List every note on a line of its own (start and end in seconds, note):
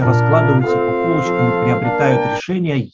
0.00 0.62 A#2
0.00 0.61 D4
0.00 1.22 F4
0.00 0.60 A#4
0.61 1.22 A3
0.61 1.82 C4
0.61 2.10 F5
1.22 1.81 F3
1.22 1.82 A4
1.81 2.40 A#3
1.81 2.40 D4
1.81 2.40 A#4
2.10 2.40 G5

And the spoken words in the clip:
раскладываются по полочкам и приобретают решения,